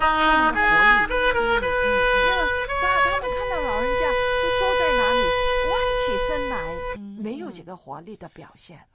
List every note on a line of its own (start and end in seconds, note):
0.00 0.52 D#4
0.54 1.08 G#4
1.09 1.34 B4
1.34 1.60 A#4
1.61 2.68 B4
2.68 3.21 C#5
3.22 6.96 B4